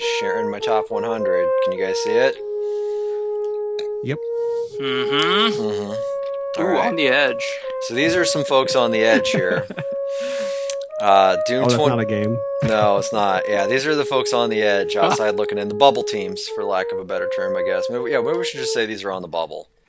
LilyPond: \new Staff \with { instrumentName = "horn" } { \time 4/4 \tempo 4 = 102 ais'4 a'8 ais'8 c''4 ais'4 | gis'2. ais'4 | gis'2 cis''2~ | cis''4 c''8 cis''4 c''4.~ |
c''8 cis''2 dis''4. | cis''2~ cis''8 c''4 gis'8~ | gis'1 | a'8 ais'8 c''4. ais'4 a'8 | }